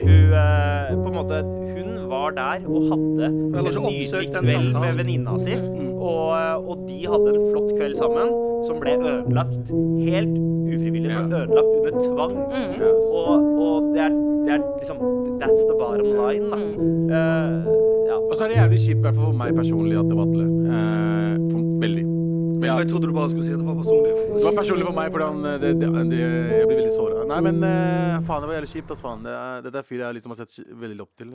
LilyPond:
\new Staff \with { instrumentName = "tuba" } { \time 4/4 \tempo 4 = 68 fis,4 fis2 dis4 | cis4 b,4 fis2 | gis4 ais4 b8 b,8 e4~ | e4 a8 b8 cis'8 a8 d'4~ |
d'8 cis'8 b8 a8 gis4 e4 | a4 a,4 e2~ | e2. a8 gis8 | fis4 e4 a4 e4 | }